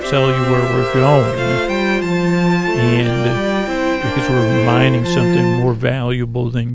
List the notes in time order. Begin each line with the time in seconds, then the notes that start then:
0.00 C4 G4 C5 E5
0.66 A#3
1.35 A3 F4 F5
1.68 G3 G5
2.01 F3 A5
2.66 A3
3.01 A#3 D5 G5
3.34 G3
3.67 C4 E4 C5
4.02 A#3 D4
4.35 A3 E4
5.02 F3 F4 A5